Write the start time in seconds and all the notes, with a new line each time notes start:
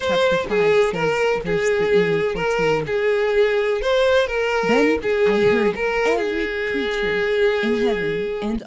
0.00 C5
0.49 G#4
0.93 A#4
1.46 G#4
2.35 A#4
2.86 G#4
3.81 C5
4.27 A#4
5.02 G#4
5.75 A#4
6.17 G#4